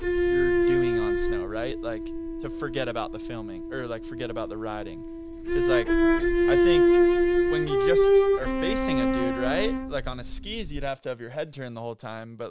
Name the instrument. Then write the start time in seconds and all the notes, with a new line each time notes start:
viola
0.00 F4
1.45 E4
5.47 F4
5.87 E4
6.21 F4
7.67 G4
8.42 C4